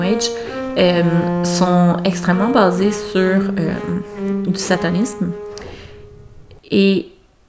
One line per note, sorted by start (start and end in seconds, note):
0.00 0.46 A#3
0.48 0.94 C4
0.94 2.32 F3
2.32 2.79 A#3
2.80 3.26 G#3
3.26 3.69 G3
3.69 4.16 G#3
4.16 4.62 G3
4.67 5.59 G#3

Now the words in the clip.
Age, sont extrêmement basées sur du satanisme. Et